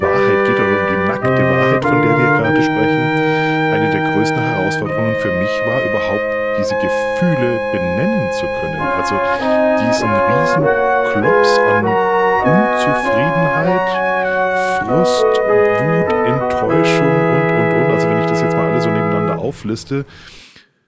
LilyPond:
<<
  \new Staff \with { instrumentName = "trumpet" } { \time 4/4 \tempo 4 = 99 d''2 dis''4 f''4 | g''1 | dis''2. gis''4~ | gis''1~ |
gis''4. fis''4 gis''4 ais''8~ | ais''8 gis''2 ais''8 gis''8 fis''8~ | fis''8 dis''2. e''8~ | e''1 | }
  \new Staff \with { instrumentName = "horn" } { \time 4/4 b'2 c''4 ais'4~ | ais'1 | c''1~ | c''2~ c''8 cis''4 dis''8~ |
dis''8 cis''2 b'4 ais'8~ | ais'8 dis''4 cis''2~ cis''8~ | cis''8 b'2.~ b'8~ | b'1 | }
  \new Staff \with { instrumentName = "trombone" } { \time 4/4 g'2. f'4 | dis'1~ | dis'1~ | dis'2~ dis'8 f'4 dis'8~ |
dis'8 f'4 fis'4 f'4 fis'8~ | fis'4. f'4 fis'4.~ | fis'4. gis'4 a'8 fis'8 gis'8~ | gis'1 | }
  \new Staff \with { instrumentName = "tuba" } { \time 4/4 g2 c4 d4 | dis1 | gis1~ | gis2~ gis8 cis'4 c'8~ |
c'8 cis'8 b8 ais4 gis4 fis8~ | fis8 b4 cis'4 fis4.~ | fis8 b8 a8 gis4 b4 e8~ | e1 | }
>>